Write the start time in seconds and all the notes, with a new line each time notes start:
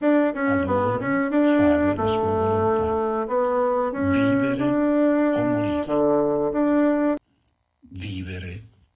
0.01 D4
0.34 C#4
0.66 B3
1.00 C#4
1.30 D4
1.97 A3
3.27 B3
3.92 C#4
4.58 D4
5.86 D3
6.52 D4